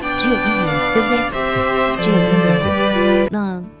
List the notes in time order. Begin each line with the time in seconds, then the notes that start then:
0.00 B3 D4 D5 G5
0.65 F5
1.31 C4 G4 C5 E5
1.96 F3 A4 D5
2.60 G3 G4 B4
2.94 F4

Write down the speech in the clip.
只有一年，对不对？对，只有一年。对，那